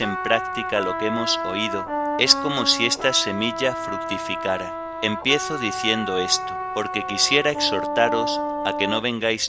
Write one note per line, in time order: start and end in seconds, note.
0.00 0.75 F#4
0.75 1.87 E4
1.87 2.24 D4
2.24 2.99 C#4
3.00 5.25 E4
5.28 7.52 F#4
7.52 9.02 D4